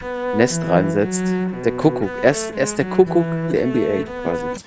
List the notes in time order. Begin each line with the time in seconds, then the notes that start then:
0.01 B3
0.49 E3
1.03 F#3
1.52 B2
2.03 B3
2.29 A3
2.53 G#3
2.81 F#3
3.05 E3
3.57 A3
4.07 B3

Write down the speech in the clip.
Nest reinsetzt. Der Kuckuck. Er ist, er ist der Kuckuck der NBA quasi.